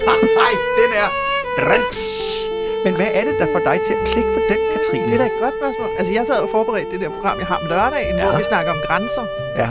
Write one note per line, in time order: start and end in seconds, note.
0.00 0.47 A4
0.47 0.95 B4
0.97 1.43 C#5
1.43 1.92 B4
1.94 7.26 A4
7.27 9.69 D5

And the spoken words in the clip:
Nej, den er... Men hvad er det, der får dig til at klikke på den, Katrine? det er da et godt spørgsmål. Altså, jeg sad og forberedte det der program, jeg har om lørdagen, ja. Ja. hvor vi snakker om grænser. Ja.